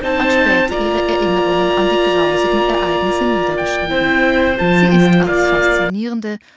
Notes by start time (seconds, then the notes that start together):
0.00 C4 D#4 C5 A5
0.68 A#3 F4 D5 A#5
3.56 G5
3.88 C4 E4 C5
4.58 F3 F4 A5
4.90 G5
5.23 A#3 D5 F5